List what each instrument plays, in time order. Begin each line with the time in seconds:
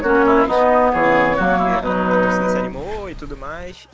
0.00 bassoon A#3, clarinet C#4, oboe F#4, flute C#5
0.26 oboe E4
0.46 clarinet B3, bassoon B3, oboe D#4, flute D#5
0.92 bassoon E3, oboe G#4, flute C#5
1.36 bassoon F#3, clarinet A#3, oboe F#4
1.58 oboe E4
1.80 bassoon B2, clarinet F#3, oboe D#4, flute B4